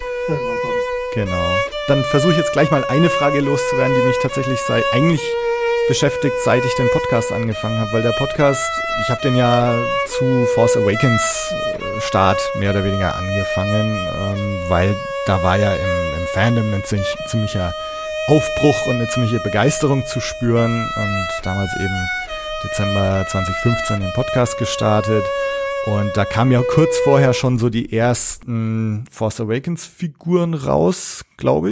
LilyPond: \new Staff \with { instrumentName = "violin" } { \time 4/4 \tempo 4 = 70 b'4. cis''8 d''4 cis''4 | b'4 cis''4 ais'4 b'4~ | b'8. dis''4 e''4 dis''8 cis''8 b'16~ | b'8. e''8 dis''8 cis''4 dis''4~ dis''16~ |
dis''8. cis''2. d''16 | dis''1 | e''4 fis''4 dis''4 e''4 | dis''8 cis''2~ cis''8 b'4 | }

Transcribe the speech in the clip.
erläutern. Genau. Dann versuche ich jetzt gleich mal eine Frage loszuwerden, die mich tatsächlich seit eigentlich beschäftigt, seit ich den Podcast angefangen habe, weil der Podcast, ich habe den ja zu Force Awakens äh, Start mehr oder weniger angefangen, ähm, weil da war ja im, im Fandom ein ziemlich, ziemlicher Aufbruch und eine ziemliche Begeisterung zu spüren und damals eben Dezember 2015 den Podcast gestartet und da kam ja kurz vorher schon so die ersten Force Awakens Figuren raus, glaube